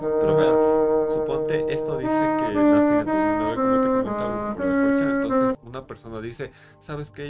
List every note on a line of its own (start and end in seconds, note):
0.00 2.01 D#3
2.01 2.52 D#4
2.53 3.04 D4
3.05 3.55 D#4
3.55 4.04 C4
4.04 4.54 G#3
4.57 5.28 C#4
5.28 5.53 C4